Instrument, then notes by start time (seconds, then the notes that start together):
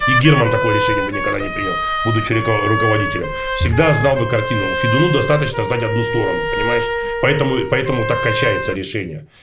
oboe
0.00 D5
0.23 C#5
0.44 B4
1.11 C#5
1.38 D#5
2.31 C#5
3.22 C5
3.71 G#4
4.14 C5
5.52 A#4
7.85 C5